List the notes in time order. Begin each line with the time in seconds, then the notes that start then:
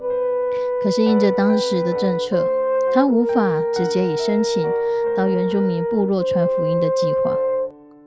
0.00 B4
2.30 C5
3.08 A#4
6.17 C5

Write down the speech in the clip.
可是因着当时的政策，他无法直接以申请到原住民部落传福音的计划。